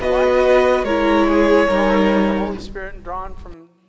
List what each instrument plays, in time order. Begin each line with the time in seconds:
0.00 cello B3, viola F#4, violin B4 D#5
0.83 cello G#3, viola E4, violin A#4 C#5
1.27 violin G#4
1.67 cello G3, viola D#4, violin A#4